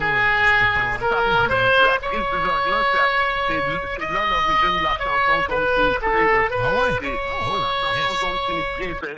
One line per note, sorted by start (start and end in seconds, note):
0.00 0.99 G#4
1.01 1.49 A#4
1.49 1.99 C5
2.01 4.00 C#5
4.00 4.99 D#5
4.99 5.49 C#5
5.50 6.00 B4
6.01 6.50 A4
6.50 7.00 B4
7.03 9.01 C#5